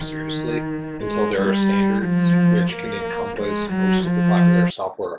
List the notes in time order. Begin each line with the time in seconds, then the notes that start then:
0.00 D#3
1.00 G#3
1.37 G3
2.02 F3
2.69 A#3
3.37 G#3
3.69 F#3
4.03 F3